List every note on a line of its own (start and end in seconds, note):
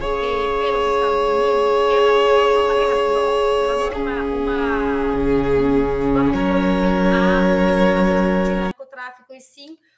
0.00 5.13 C#4
0.00 3.92 G#4
0.00 3.90 C#5
0.00 6.30 F5
3.93 8.71 C#4
3.93 6.33 G#4
5.13 6.33 C#3
6.32 8.71 F#3
6.32 8.71 A#4
6.32 8.71 C#5